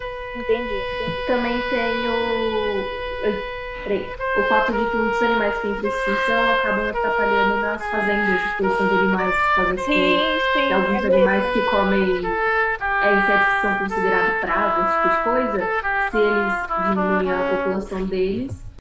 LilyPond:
\new Staff \with { instrumentName = "oboe" } { \time 4/4 \tempo 4 = 108 b'1~ | b'2.~ b'8 c''8~ | c''8 ais'2 c''4.~ | c''8 ais'4. gis'4. ais'8~ |
ais'8 d''4 c''2~ c''8 | b'2 a'4 g'4~ | g'4 a'4 e'2 | a'8 g'8 f'4 e'8 d'8 cis'4 | }